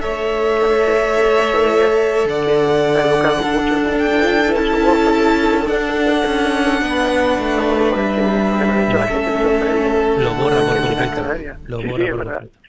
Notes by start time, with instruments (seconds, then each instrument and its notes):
0.00 cello A3, viola A4, violin C#5 E5
2.25 cello D3, violin D5 F#5
3.41 viola D4, cello D4, violin A4
3.98 violin G5
4.53 cello C#4, viola E4, violin A5
5.66 viola D4, cello D4, violin F#5
6.25 cello C#4
6.81 cello B3, violin B4
7.38 cello A3
7.94 cello G3, violin E5
9.07 cello A3, viola C#4, violin A4
10.18 cello D3, viola A3, violin F#5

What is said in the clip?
Que, que a veces, en el caso de ella, que ha educado mucho, muy bien su voz cuando le piden un acento determinado peninsular, no puede poner sin ningún problema. De hecho, la gente se sorprende, ¿no? Lo borra por completo. Lo borra por, completo.